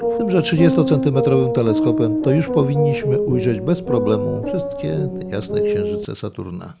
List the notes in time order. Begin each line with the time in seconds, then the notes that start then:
0.00 A#3
0.56 C4
1.13 A#3
1.66 D#4
2.22 C#4
2.46 B3
2.74 A#3
3.00 G#3
3.30 F#3
3.86 B3
4.42 C#4
4.94 F#3
5.48 G#3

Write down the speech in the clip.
Tym, że 30-centymetrowym teleskopem to już powinniśmy ujrzeć bez problemu wszystkie jasne księżyce Saturna.